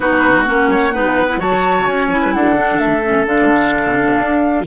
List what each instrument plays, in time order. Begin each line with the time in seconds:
0.00 bassoon B3, clarinet D#4, oboe F#4, flute B4
0.45 bassoon A#3, clarinet C#4, flute F#5
0.70 oboe C#5
0.93 bassoon B3, clarinet D#4, oboe B4
1.28 clarinet E4
1.39 bassoon F#3, clarinet F#4, oboe C#5, flute A5
1.86 bassoon C#4, flute G#5
2.10 clarinet E4
2.21 oboe B4
2.33 bassoon D4, oboe A4, flute F#5
2.56 clarinet D4
2.78 bassoon A3, flute E5
3.03 clarinet C#4
3.26 bassoon D3, clarinet D4, flute F5
4.17 bassoon D4